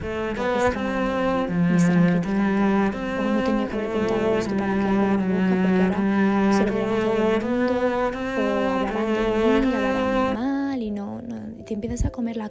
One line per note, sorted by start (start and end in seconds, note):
0.02 0.36 A3
0.36 0.73 B3
0.74 1.48 C4
1.48 2.22 F3
2.25 2.93 G3
2.93 3.67 C4
3.71 4.45 A3
4.45 5.18 G3
5.18 5.92 F#3
5.93 6.67 G3
6.68 7.41 A3
7.41 8.13 B3
8.13 8.87 C4
8.89 9.63 A3
9.63 10.35 C4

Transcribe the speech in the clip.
Buah, ¿qué estarán hablando de mí? ¿Me estarán criticando? ¿O no tendría que haber contado esto para que abro la boca? Porque ahora se lo dirán a todo el mundo o hablarán de mí y hablarán mal y no, no te empiezas a comer la